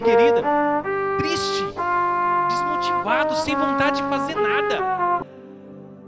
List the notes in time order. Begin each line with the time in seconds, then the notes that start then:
0.01 A#3
0.42 D4
0.84 G4
1.77 F4
3.06 D#4
3.46 C#4
4.35 G#4
4.78 F#4
4.99 F4